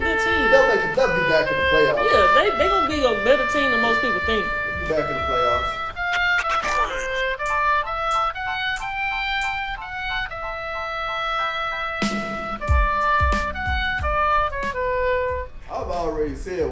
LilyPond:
\new Staff \with { instrumentName = "oboe" } { \time 4/4 \tempo 4 = 124 a'2 b'4 c''4 | d''4 e''4 d''2~ | d''2~ d''16 e''4.~ e''16~ | e''16 f''4 e''8 d''8 c''4 d''8.~ |
d''16 e''4 fis''4 g''4.~ g''16~ | g''16 fis''4 e''2~ e''8.~ | e''2 d''2 | fis''4 d''4 cis''8 b'4. | }